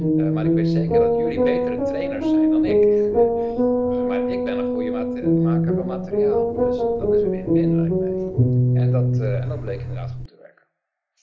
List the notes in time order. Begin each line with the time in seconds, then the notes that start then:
0.00 D#3
0.42 E3
0.90 A#3
1.36 B3
1.78 C#4
2.20 D#4
2.67 G#3
3.14 A#3
3.56 B3
5.23 E3
5.67 F#3
6.11 G#3
6.31 A#3
6.57 B3
6.78 A#3
7.02 G#3
7.23 F#3
7.46 E3
7.88 F#3
8.37 B2